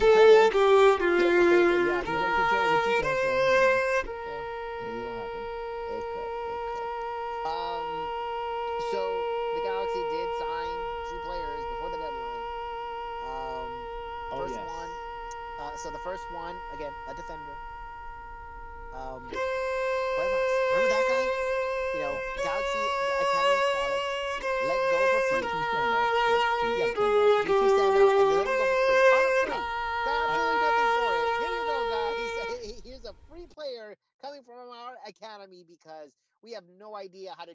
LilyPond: \new Staff \with { instrumentName = "violin" } { \time 4/4 \tempo 4 = 59 a'8 g'8 f'4 ais'4 c''4 | ais'1~ | ais'1~ | ais'1~ |
ais'2. c''4~ | c''2 cis''2 | c''4 ais'4. gis'8 g'4 | c''4 ais'2. | }